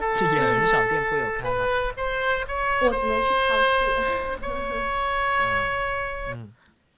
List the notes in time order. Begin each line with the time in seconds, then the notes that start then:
0.00 A4
1.43 B4
1.97 C5
2.47 C#5
2.91 C5
4.41 C#5